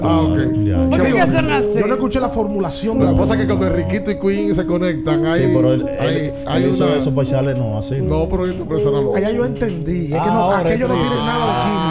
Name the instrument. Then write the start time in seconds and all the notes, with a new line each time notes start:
tuba
0.00 D#4
0.74 C4
1.45 G#3
2.19 C#4
2.92 C4
3.63 C#4
4.35 D#4
5.06 E4
5.42 D#4
5.80 C#4
6.52 C4
7.27 C#4
7.97 F#3
8.70 G#3
9.41 C#3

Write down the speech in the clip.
Ah, ok. Ya, ¿Por qué que son así? Yo no escuché la formulación de Lo que pasa es que cuando Enriquito y Queen se conectan, hay, Sí, pero él, hizo eso para echarle, no, así no. No, pero esta persona lo... Allá yo entendí. Es Ah, que no, ahora aquello no tiene nada de química.